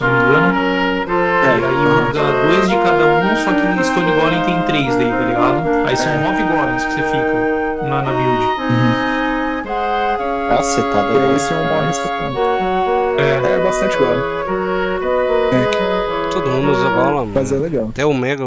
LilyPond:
<<
  \new Staff \with { instrumentName = "flute" } { \time 4/4 \tempo 4 = 112 ais'2 c''4 cis''4 | dis''4 f''4 g''2 | f''2. g''4~ | g''2~ g''8 fis''8 ais''4 |
gis''2 fis''4 f''4~ | f''2. fis''4~ | fis''8 e''8 dis''4 cis''2 | dis''2 cis''2 | }
  \new Staff \with { instrumentName = "oboe" } { \time 4/4 f'4 ais'4 a'4 ais'4 | c''4 ais'2 c''4~ | c''4 ais'2.~ | ais'2. dis''4~ |
dis''2 c''4 cis''4~ | cis''1~ | cis''4 b'2 ais'4 | b'2. ais'4 | }
  \new Staff \with { instrumentName = "clarinet" } { \time 4/4 cis'2 f'2 | fis'4 f'4 dis'2~ | dis'4 d'8 dis'8 f'8 d'8 dis'4~ | dis'2. fis'4 |
dis'2 gis'2~ | gis'2. fis'4~ | fis'2 gis'4 fis'4~ | fis'4 gis'2 fis'8 e'8 | }
  \new Staff \with { instrumentName = "bassoon" } { \time 4/4 ais4 fis4 f4 ais4 | a4 ais4 dis'8 d'8 c'8 ais8 | gis4 ais8 c'8 d'8 ais8 dis'4~ | dis'4 dis2 dis'4 |
c'2 gis4 cis'4~ | cis'2. ais8 fis8 | ais4 b4 e4 fis4 | b8 ais8 gis8 fis8 e4 fis4 | }
>>